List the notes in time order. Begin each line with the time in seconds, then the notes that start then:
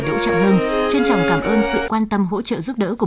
0.00 A#3 F4 A#4 C#5
0.48 C4 D#4 D#5
0.69 G#4
0.93 C#4 F5
1.42 A#3 A#4 F#5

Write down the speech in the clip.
Đỗ Trọng Hưng trân trọng cảm ơn sự quan tâm hỗ trợ giúp đỡ của